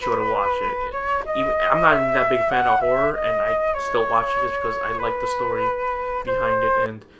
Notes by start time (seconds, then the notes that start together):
0.01 B4
0.91 C#5
1.25 D#5
1.88 E5
2.50 F#5
2.80 E5
3.13 D#5
3.74 C#5
4.98 B4
6.26 C5